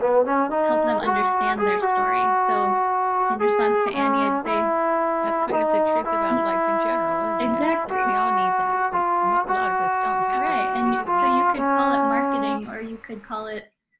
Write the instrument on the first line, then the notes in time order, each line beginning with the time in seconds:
trombone
0.00 B3
0.25 C#4
0.50 D#4
1.05 F#4
1.57 G#4
1.81 F#4
3.39 G#4
3.92 C#4
4.44 E4
5.51 D#4
6.04 E4
7.89 F#4
8.92 F4
9.47 F#4
11.06 F4
11.56 C#4